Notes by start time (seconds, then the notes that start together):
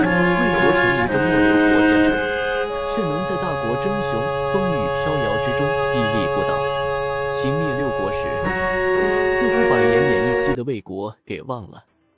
0.00 F3 F4 C#5 G#5
0.56 F#3
1.07 G#3 D#4 C5 F#5
2.13 G#4
2.66 C#5 F5
3.18 C#3
8.43 F#3 F#4 A#5
9.01 G#3
9.51 A#3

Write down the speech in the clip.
魏国成了一个末流国家，却能在大国争雄、风雨飘摇之中屹立不倒。秦灭六国时，似乎把奄奄一息的魏国给忘了。